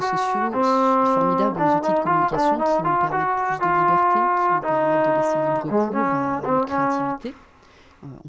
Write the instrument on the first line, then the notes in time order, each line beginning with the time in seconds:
trombone
0.00 F#4
0.52 C4
1.58 D4
1.82 D#4
2.05 F4
2.35 D4
2.58 D#4
2.84 F4
3.11 F#4
3.60 F4
4.62 D#4
5.70 G#3
5.92 C#4
6.44 C4
6.68 C#4